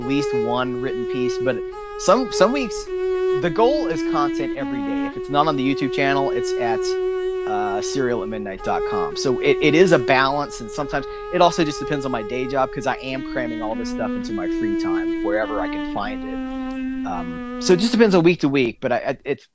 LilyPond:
\new Staff \with { instrumentName = "viola" } { \time 4/4 \tempo 4 = 105 gis'4 fis'2 gis'4~ | gis'4 fis'4 e'2 | cis'4 fis'2.~ | fis'2. gis'4 |
fis'2 gis'2~ | gis'2. dis'4 | b4 e'2 d'4 | c'2 b2 | }